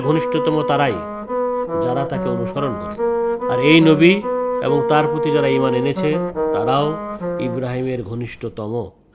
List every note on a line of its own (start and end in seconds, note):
0.00 0.85 B3
0.85 1.26 G#3
1.26 1.66 B3
1.66 2.08 E3
2.13 2.54 F#3
2.54 2.96 G#3
2.97 3.38 A#3
3.38 3.79 B3
3.79 4.21 F#3
4.21 4.63 B3
4.65 5.92 A#3
5.95 6.10 F#3
6.10 6.31 F3
6.34 6.76 D#3
6.77 7.19 G#3
7.19 7.62 F3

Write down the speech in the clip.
ঘনিষ্ঠতম তারাই যারা তাকে অনুসরণ করে আর এই নবী এবং তার প্রতি যারা ইমান এনেছে তারাও ইব্রাহিমের ঘনিষ্ঠতম